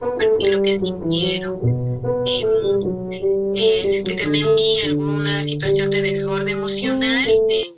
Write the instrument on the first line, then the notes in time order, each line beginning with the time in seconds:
tuba
0.01 B3
0.19 A3
0.41 G3
0.80 F#3
1.01 E3
1.20 F#3
1.62 B2
2.04 B3
2.41 A3
2.62 G3
2.84 F#3
3.20 G3
3.59 A3
3.83 G3
4.04 F#3
4.23 D3
4.43 A3
4.82 D3
5.64 G3
6.82 C4
7.25 A3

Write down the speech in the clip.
compartir lo que sintieron. Em, eh, si es que ahí alguna situación de desborde emocional, eh,